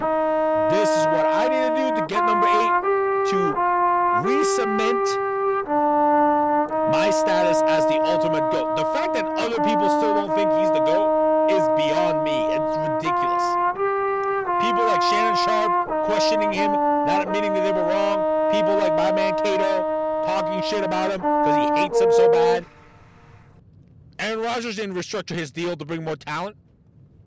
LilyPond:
\new Staff \with { instrumentName = "trombone" } { \time 4/4 \tempo 4 = 85 dis'2. f'4 | g'4 f'4 g'2 | d'4. dis'2~ dis'8~ | dis'4. d'4 dis'4.~ |
dis'2~ dis'8 f'4 g'8~ | g'8 f'2 dis'4 d'8~ | d'8 dis'2.~ dis'8~ | dis'2 d'4 ais4 | }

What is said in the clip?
This is what I need to do to get number eight to re cement my status as the ultimate GOAT. The fact that other people still don't think he's the GOAT is beyond me. It's ridiculous. People like Shannon Sharpe questioning him, not admitting that they were wrong. People like my man Cato talking shit about him because he hates him so bad. Aaron Rodgers didn't restructure his deal to bring more talent.